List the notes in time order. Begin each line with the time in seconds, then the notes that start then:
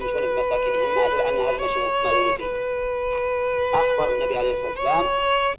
0.00 B4
1.58 C#5
2.39 B4
4.75 C#5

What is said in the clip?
يمشون في مساكنهم ما أدل أن هذا المشي ماذون فيه. أخبر النبي عليه الصلاة والسلام